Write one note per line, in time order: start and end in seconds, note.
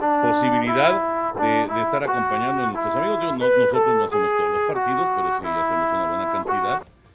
0.00 0.66 D4
0.66 1.34 E4
1.38 1.68 D4
1.68 2.02 E4
2.06 2.74 F#4
2.74 3.40 E4
3.40 3.73 B4
3.73 4.08 A4
4.11 4.74 G#4
4.74 5.42 F#4
5.43 6.45 E4
6.47 6.82 F#4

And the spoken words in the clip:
posibilidad de, de estar acompañando a nuestros amigos. Digo, no- nosotros no hacemos todos los partidos, pero sí hacemos una buena cantidad.